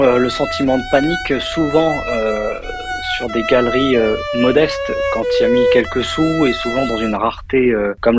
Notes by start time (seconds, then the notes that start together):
0.00 E5
0.67 F#5
1.30 E5
2.62 F#5
3.28 E5
3.92 D5
4.58 C#5
5.21 B4
5.83 E5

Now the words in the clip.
le sentiment de panique souvent sur des galeries modestes quand il y a mis quelques sous et souvent dans une rareté euh, comme